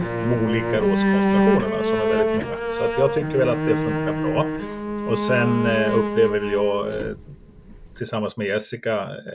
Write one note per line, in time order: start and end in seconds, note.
0.00 0.80 A#2
0.80 1.60 G3
1.60 2.40 A3
2.42 3.21 A#3
3.21 4.59 D#3
4.59 6.99 G#3